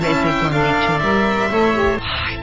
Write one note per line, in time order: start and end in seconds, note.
0.00 0.51 C#4
0.00 0.51 E4
0.00 0.51 E5
0.00 0.25 A5
0.25 0.50 G5
0.51 1.00 D4
0.51 1.01 A4
0.51 1.50 D5
0.51 0.99 F5
0.99 1.49 G3
0.99 1.49 A#4
0.99 1.97 E5
1.49 1.99 A3
1.49 1.73 A4
1.49 1.99 C#5
1.73 1.97 G4